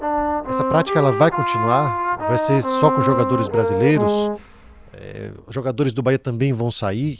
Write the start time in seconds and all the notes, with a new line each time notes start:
0.00 D4
0.44 C4
0.86 G4
1.31 F4
2.19 D#4
2.62 C4
3.49 A#3
3.94 G#3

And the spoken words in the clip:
Essa prática ela vai continuar? Vai ser só com jogadores brasileiros? É, jogadores do Bahia também vão sair?